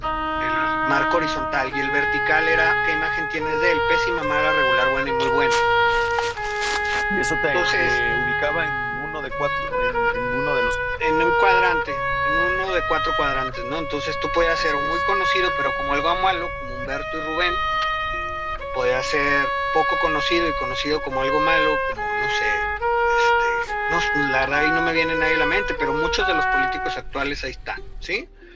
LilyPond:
\new Staff \with { instrumentName = "oboe" } { \time 4/4 \tempo 4 = 71 dis'2 gis'2 | ais'4 c''4 ais'4. gis'8~ | gis'2. cis''8 b'16 ais'16 | b'4 ais'4 cis''4 dis''4 |
cis''1 | dis''2 cis''2~ | cis''4 c''4 gis'4 ais'4 | gis'4 fis'8 b'4 ais'8 fis'4 | }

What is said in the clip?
el, marco horizontal y el vertical era qué imagen tienes de él, pésima, mala, regular, buena y muy buena. Y eso te, ubicaba en uno de cuatro, en, uno de los... En un cuadrante, en uno de cuatro cuadrantes, ¿no? Entonces tú puedes ser muy conocido, pero como algo malo, como Humberto y Rubén, puede ser poco conocido y conocido como algo malo, como, no sé, este, no, la verdad ahí no me viene nadie a la mente, pero muchos de los políticos actuales ahí están, ¿sí?